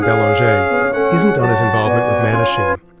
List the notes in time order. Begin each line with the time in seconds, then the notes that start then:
0.00 C#4 G#4 C#5 F5
0.69 B3
0.81 C#4
0.93 A3 C#4 F#5
1.15 G#3
1.39 F#3 F#4 A5
1.84 B3 D5 G#5
2.32 C#4 F4 C#5
2.56 B4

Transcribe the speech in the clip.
Belanger isn't on his involvement with Mattachine.